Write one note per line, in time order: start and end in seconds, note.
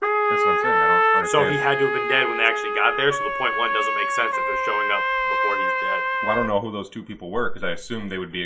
0.02 0.62 G#4
0.62 1.21 A4
1.21 3.07 G#4
3.09 4.32 C#5
4.32 6.48 C5